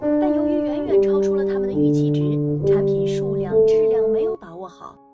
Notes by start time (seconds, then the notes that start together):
0.01 D4
0.88 G3
1.73 D3
2.62 G3
3.50 A3